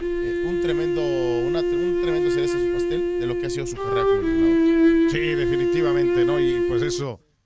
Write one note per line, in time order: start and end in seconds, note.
0.00 3.75 F4
3.76 4.21 G4
4.21 5.13 E4
5.13 7.01 F4